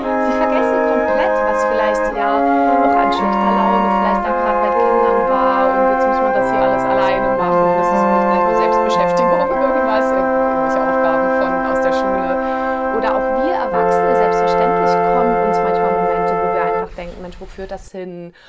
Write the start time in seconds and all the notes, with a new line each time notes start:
0.00 C4 D#4 G#4 G#5
0.55 A#4
1.07 G#3 C5
2.10 C#4 G#4 F5
2.64 C4
2.92 F4
3.14 G3 C#5 A#5
4.22 G#3 C5 G#5
4.73 A#3
5.25 C4 G5
6.33 C3 E4
7.36 F3 F4 A5
7.89 G3
8.43 A3
8.94 F3
9.49 C4 E4 G5
13.70 F3 A4 F5